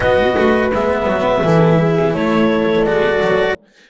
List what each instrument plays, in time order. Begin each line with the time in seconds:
0.00 double bass B3, cello F#4, horn B4, clarinet D#5
0.37 double bass A3
0.73 double bass G#3, cello B3, clarinet E5
1.06 double bass F#3
1.42 double bass E3, cello E4, horn A4
1.78 horn G#4
2.14 double bass A3, horn A4, clarinet C#5
2.85 double bass G#3, cello F#4, clarinet D5
3.22 double bass F#3